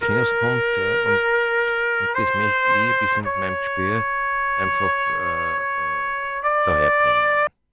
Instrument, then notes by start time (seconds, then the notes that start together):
trumpet
0.00 A#4
2.14 C5
3.24 C#5
6.43 D5